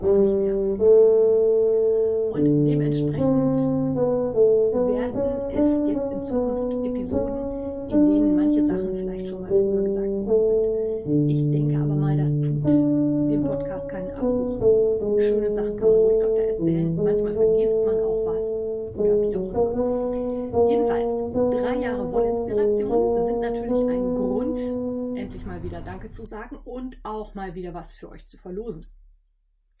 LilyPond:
\new Staff \with { instrumentName = "tuba" } { \time 4/4 \tempo 4 = 76 g4 a2 d4 | c'4 b8 a8 b8 cis'8 d'8 cis'8 | b4 cis'4 d'4 fis4 | g4 a4 d2 |
d'4 cis'4 b8 a8 gis4 | a4 e8 gis8 a2 | gis8 fis16 ais16 b4 ais4 b4 | ais8 gis8 ais4 b2 | }